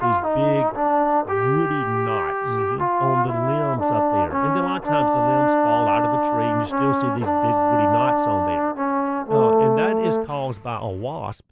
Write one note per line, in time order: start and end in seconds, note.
0.00 0.23 F4
0.23 0.73 D#4
0.74 1.25 D4
1.28 2.79 G4
2.79 3.28 F4
3.28 3.78 E4
3.78 4.29 D4
4.31 4.82 C#4
4.82 6.69 D4
6.69 7.19 C#4
7.25 8.75 D4
8.75 9.26 C#4
9.26 10.28 A3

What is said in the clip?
these big woody knots Mm-hmm. on the limbs up there, and then a lot of times the limbs fall out of the tree, and you still see these big woody knots on there. Uh, and that is caused by a wasp